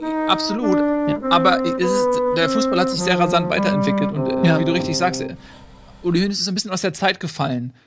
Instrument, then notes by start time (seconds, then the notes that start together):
bassoon
0.00 D#4
0.61 D4
1.21 C4
1.80 B3
2.39 C4
2.97 F3
3.54 G3
4.13 C3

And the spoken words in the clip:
absolut. Ja. Aber ist, der Fußball hat sich sehr rasant weiterentwickelt und äh, Ja. wie du richtig sagst, äh, Uli Hoeneß ist ein bisschen aus der Zeit gefallen.